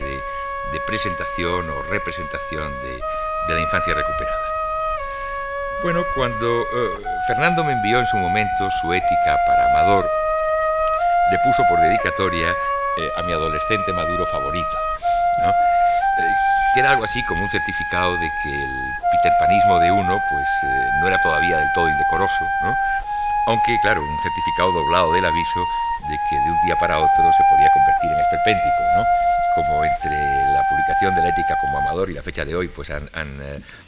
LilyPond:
\new Staff \with { instrumentName = "flute" } { \time 4/4 \tempo 4 = 60 cis''2. dis''4~ | dis''4 cis''2 fis''4~ | fis''4 f''4 dis''4 f''4 | cis''4 dis''2 f''4 |
g''4 gis''2 f''4 | g''2. gis''4 | ais''2 gis''4 g''4 | f''2 g''2 | }